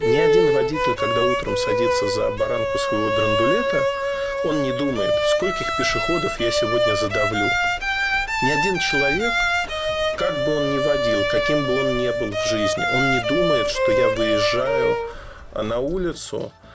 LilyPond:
\new Staff \with { instrumentName = "violin" } { \time 4/4 \tempo 4 = 127 a'4. b'8 cis''4 b'4~ | b'4 cis''2.~ | cis''2~ cis''8 d''4 e''8~ | e''4. d''4. e''8 f''8~ |
f''8 g''4 a''4 g''4 f''8~ | f''8 dis''4 d''2~ d''8~ | d''2 dis''4 f''4 | d''4 c''4 d''4 ais'4 | }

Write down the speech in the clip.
ни один водитель, когда утром садится за баранку своего драндулета, он не думает, скольких пешеходов я сегодня задавлю. Ни один человек, как бы он ни водил, каким бы он ни был в жизни, он не думает, что я выезжаю на улицу